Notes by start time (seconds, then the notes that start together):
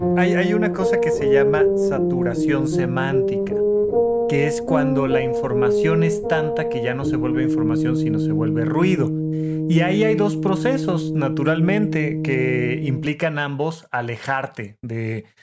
0.00 F3
0.80 A#3
1.19 G#3
1.56 G3
1.96 F3
2.32 D#3
2.71 F3
3.10 G3
3.49 G#3
3.91 A#3
4.67 C4
5.09 A#3
5.48 G#3
6.23 A#3
7.02 D#3